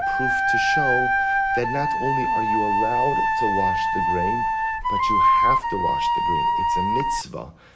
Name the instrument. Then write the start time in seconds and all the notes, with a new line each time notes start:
flute
0.00 G5
1.62 A5
4.83 B5
4.99 C6
5.61 A#5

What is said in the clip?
proof to show that not only are you allowed to wash the grain, but you have to wash the grain. It's a mitzvah.